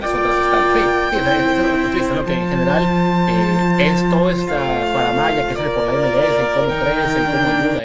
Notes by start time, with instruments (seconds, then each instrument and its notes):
0.00 cello A#3, viola F4, oboe D5, violin G5
1.12 cello C4, viola E4, oboe C5
2.24 cello F3, viola F4, violin A5
4.47 cello A3, violin F5
5.55 cello A#3, oboe A#4, violin D5
6.69 cello D#3, viola D#4, violin G5
7.25 viola D4